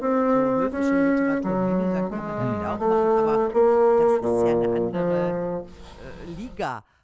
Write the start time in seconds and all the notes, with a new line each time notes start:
0.00 C4
0.71 C#4
1.43 F#3
2.10 G#3
2.78 A3
3.53 A#3
4.20 A#2
4.92 F3